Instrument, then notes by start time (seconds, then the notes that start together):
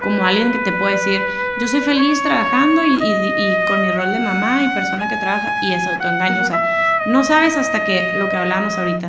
trumpet
0.00 B4
1.96 C#5
3.00 D#5
3.99 F#5
4.99 G#5
5.99 F#5
6.52 E5
6.99 D#5